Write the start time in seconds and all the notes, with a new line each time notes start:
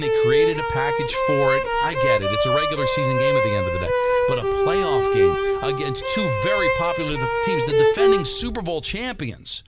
0.00 A4
0.54 A#4
1.12 C5
1.64 A#4
1.93 C5
2.21 D5
2.75 C5
3.85 B4
4.40 G4
6.01 C5
7.14 A#4
7.70 A4
7.97 G4